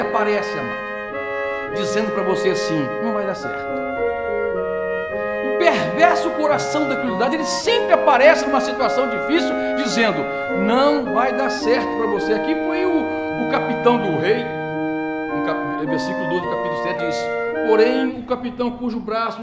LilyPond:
<<
  \new Staff \with { instrumentName = "trumpet" } { \time 4/4 \tempo 4 = 106 dis''2 e''4 dis''4~ | dis''2 f''2 | dis''2.~ dis''8 f''8~ | f''8 ais''4 gis''2 f''8~ |
f''8 fis''4 f''4. fis''8 gis''8~ | gis''8 ais''4 g''2~ g''8~ | g''1 | a''4 ais''4 f''4 g''4 | }
  \new Staff \with { instrumentName = "horn" } { \time 4/4 c''2 cis''4 c''4~ | c''2 cis''2~ | cis''4 c''2~ c''8 cis''8~ | cis''4. c''4 dis''4 cis''8~ |
cis''8 dis''4 cis''2 dis''8~ | dis''8 ais'2.~ ais'8~ | ais'1 | c''4 d''2 dis''4 | }
  \new Staff \with { instrumentName = "trombone" } { \time 4/4 gis'1~ | gis'2. ais'4~ | ais'4 gis'2.~ | gis'8 fis'8 f'8 dis'4 gis'4.~ |
gis'2~ gis'8 ais'4 gis'8~ | gis'8 f'4 dis'2~ dis'8~ | dis'2. f'4 | dis'4 f'4 ais'2 | }
  \new Staff \with { instrumentName = "tuba" } { \time 4/4 gis2 cis'4 gis4~ | gis2 cis'8 c'8 ais8 gis8 | fis4 gis2~ gis8 cis8~ | cis8 fis4 gis4 c'4 cis'8~ |
cis'8 c'4 cis'4 c'8 ais8 c'8~ | c'8 d'4 dis'2 dis8~ | dis2 dis'4 d'4 | c'4 ais2 dis'4 | }
>>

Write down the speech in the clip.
aparece, amado, dizendo para você assim: não vai dar certo. O perverso coração da incredulidade, ele sempre aparece numa situação difícil, dizendo: não vai dar certo para você. Aqui foi o, o capitão do rei, no cap, versículo 12 do capítulo 7 diz: Porém, o capitão cujo braço